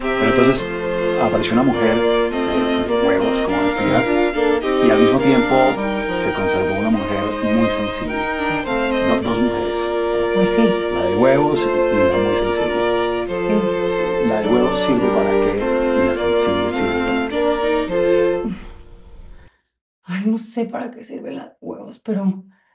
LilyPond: <<
  \new Staff \with { instrumentName = "violin" } { \time 4/4 \tempo 4 = 104 e''4 c''2 d''4 | dis''4 d''8 dis''8 f''2 | dis''4 f''4 g''2 | dis''2 g''4 f''8 dis''8 |
d''1 | c''4 d''2 c''4~ | c''4 d''4 ais'4 c''4 | d''4 f''4 d''4 c''4 | }
  \new Staff \with { instrumentName = "violin" } { \time 4/4 g'4 f'2.~ | f'2 ais'4. a'8 | g'4 ais'2. | c''2 ais'4 c''4 |
ais'1 | c''4. ais'16 a'16 ais'4 a'4~ | a'2 g'4 f'4~ | f'2 ais'4 a'4 | }
  \new Staff \with { instrumentName = "viola" } { \time 4/4 c'4 a2 ais4 | c'4 ais8 c'8 d'8 dis'8 f'8 d'8 | dis'4 d'4 dis'2~ | dis'2~ dis'8 d'8 c'4 |
f'1~ | f'1~ | f'4 d'2 c'4 | ais4 c'4 d'8 dis'8 f'4 | }
  \new Staff \with { instrumentName = "bassoon" } { \time 4/4 c4 f2 ais4 | a4 ais4. c'8 d'8 ais8 | c'4 ais8 gis8 g8 f8 dis4 | gis2 dis'4 a4 |
ais1 | a4 ais4 ais,4 f4~ | f4 fis4 g4 a4 | ais4 a4 ais4 f4 | }
>>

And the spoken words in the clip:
Pero entonces apareció una mujer de, de huevos, como decías, y al mismo tiempo se conservó una mujer muy sensible. Eso. Do- dos mujeres, ¿no? Pues sí, la de huevos y, y la muy sensible. Sí. La de huevos sirve para qué y la sensible sirve para qué. Ay, no sé para qué sirve la de huevos, pero